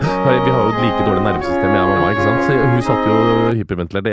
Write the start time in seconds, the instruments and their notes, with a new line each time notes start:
0.00 bassoon F#3, saxophone C#4, flute A#4, oboe D#5
0.71 bassoon G#3, saxophone C4, flute G#4
1.06 flute F#4
1.39 bassoon C#3, saxophone C#4, flute F4, oboe C#5
2.13 bassoon C#4, saxophone F4, flute G#4
2.80 bassoon C4, saxophone D#4, oboe D#5